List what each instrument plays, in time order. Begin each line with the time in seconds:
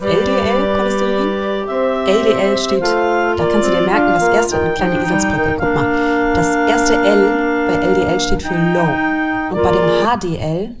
0.00 bassoon G3, clarinet G4 D5, horn B4
1.67 bassoon C4, horn C5, clarinet E5
2.79 bassoon A3, clarinet F4 F5
3.36 bassoon A#3, horn A#4, clarinet D5
3.61 bassoon C4
3.90 bassoon D4, clarinet F5
4.19 bassoon A#3
4.50 bassoon D#3, clarinet G5
4.76 bassoon F3, clarinet D#4
4.91 clarinet D4
5.02 clarinet D#4
5.08 bassoon G3
5.35 bassoon D#3
5.58 bassoon A#3, clarinet D4 F5
8.42 bassoon D#4, clarinet D#4 G5
9.51 bassoon A#3, clarinet F4 D5
9.79 horn G#4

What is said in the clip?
LDL-Cholesterin. LDL steht da kannst du dir merken, das erste, eine kleine Eselsbrücke, guck mal. Das erste L bei LDL steht für Low. Und bei dem HDL